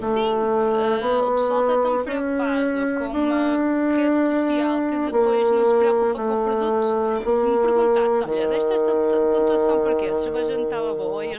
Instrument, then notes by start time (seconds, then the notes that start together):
bassoon
0.00 A3
1.01 B3
2.05 C#4
3.12 D4
5.12 A#3
6.16 A3
7.25 A#3
8.24 D#3